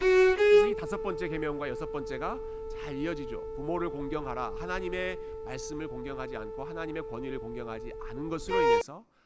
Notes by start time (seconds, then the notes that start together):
0.01 F#4
0.37 G#4
0.71 A4
8.49 A#4